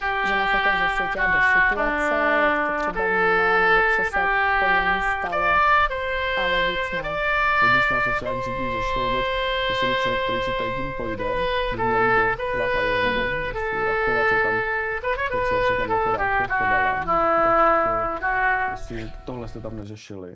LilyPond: \new Staff \with { instrumentName = "oboe" } { \time 4/4 \tempo 4 = 102 g'2 fis'4 d'4~ | d'4 a'2 g'4~ | g'4 d''4 c''2 | d''2 c''2~ |
c''2. b'4 | a'4 b'2 a'4~ | a'4. b'16 cis''16 b'4 a'8 g'8 | fis'4 e'2 fis'4 | }